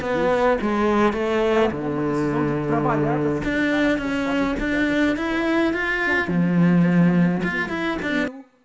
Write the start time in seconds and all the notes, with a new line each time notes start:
0.00 B3
0.61 G#3
1.13 A3
1.71 D3
3.44 D4
3.98 C#4
4.59 D4
5.16 E4
5.73 F4
6.27 F3
7.43 F4
7.69 E4
8.02 D4